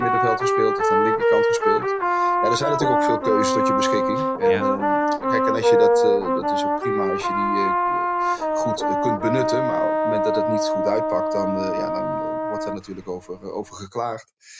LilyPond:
\new Staff \with { instrumentName = "trombone" } { \time 4/4 \tempo 4 = 150 fis'4 g'4 a'4 ais'4 | a'8 g'8 f'4. e'8 d'4 | c'2. ais8 c'8 | d'4 c'4 ais4. c'8 |
d'4 g'4 f'2~ | f'4 dis'4 d'4 dis'4~ | dis'1~ | dis'1 | }